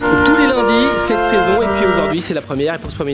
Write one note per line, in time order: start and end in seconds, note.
0.00 0.53 A#2
0.00 0.53 D4
0.00 0.54 F4
0.00 0.54 A#4
0.53 1.08 A#3
0.53 1.60 F4
0.53 1.09 A#4
0.53 1.07 D5
1.07 1.59 A3
1.07 1.60 C5
1.07 1.60 F5
1.59 2.13 G3
1.59 2.13 G4
1.59 2.13 A#4
1.59 2.13 E5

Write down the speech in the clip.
tous les lundis cette saison et puis aujourd'hui c'est la première et pour ce premier